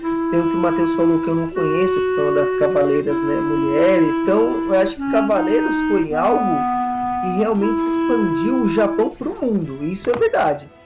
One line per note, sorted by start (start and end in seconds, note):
0.00 1.52 E4
1.52 3.04 F#4
3.04 4.94 E4
4.95 5.30 C#4
5.30 6.06 D#4
6.07 7.58 B3
7.58 9.10 E4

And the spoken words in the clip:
Tem o que o Matheus falou que eu não conheço, que são das cavaleiras, né, mulheres. Então, eu acho que Cavaleiros foi algo que realmente expandiu o Japão para o mundo. Isso é verdade.